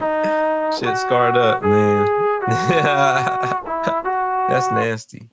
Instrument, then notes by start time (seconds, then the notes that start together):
trombone
0.00 D#4
0.85 F#4
1.61 G#4
2.41 F#4
3.66 E4
4.04 F#4